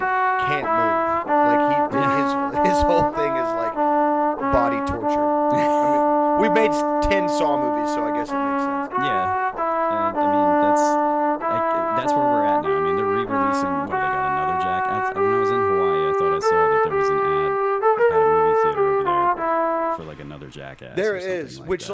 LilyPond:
\new Staff \with { instrumentName = "trombone" } { \time 4/4 \tempo 4 = 96 fis'4 e'4 d'4 cis'4 | d'4 e'4 d'4 cis'4 | d'1~ | d'4~ d'16 cis'4 fis'4 e'8.~ |
e'16 d'2 e'4 d'8.~ | d'16 g'4 cis'4 fis'4.~ fis'16~ | fis'16 g'2 a'8. g'4~ | g'8 a'16 ais'16 a'4 g'8 f'8 e'4 | }